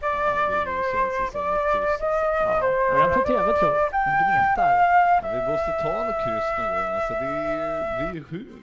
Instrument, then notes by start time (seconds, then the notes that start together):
flute
0.01 D5
0.65 C5
1.33 D5
1.99 D#5
2.61 C5
3.24 D5
3.92 G5
4.55 F5
5.22 E5